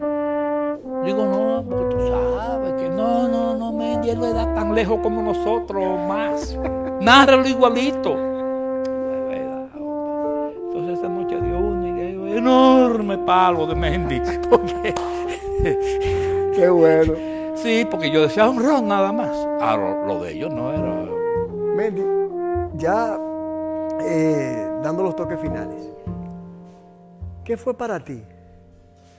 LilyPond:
\new Staff \with { instrumentName = "horn" } { \time 4/4 \tempo 4 = 74 d'4 c'4 b4 c'4~ | c'8 d'8 e'4 f'4 d'4 | c'1 | d'4 f'2 e'4 |
f'2. g'4~ | g'4 dis'2 d'4~ | d'4 dis'4 ais'8 gis'8 g'8 f'8 | dis'1 | }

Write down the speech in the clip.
Digo, no, porque tú sabes que no, no, no, Mendy, él lo da tan lejos como nosotros, más. Nárralo igualito. Entonces esa noche dio uno y dio un enorme palo de Mendy. Porque, Qué bueno. sí, porque yo decía honrón nada más. Ah, lo, lo de ellos no era. Mendy, ya eh, dando los toques finales, ¿qué fue para ti?